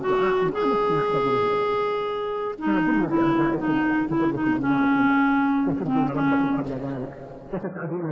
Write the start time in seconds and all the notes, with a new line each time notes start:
0.00 F#4
0.52 G#4
2.58 D#4
3.07 E4
3.57 D#4
4.07 E4
4.33 D#4
4.59 C#4
5.83 C4
6.12 C#4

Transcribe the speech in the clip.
الدعاء من أمس ما يحتاج إليه. فبروا بآبائكم تبركم أبناؤكم وترجون ربكم قبل ذلك وتسعدون